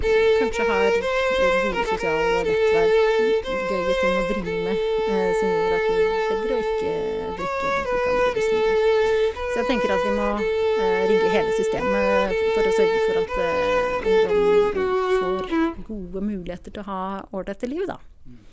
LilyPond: \new Staff \with { instrumentName = "violin" } { \time 4/4 \tempo 4 = 122 a'4 ais'4 c''4. ais'16 a'16 | ais'4 a'2 c''4~ | c''4 a'2.~ | a'2. cis''4 |
b'4 a'2 b'4~ | b'4 a'2. | b'4 a'2 b'4~ | b'8 a'8 gis'4 fis'4. e'8 | }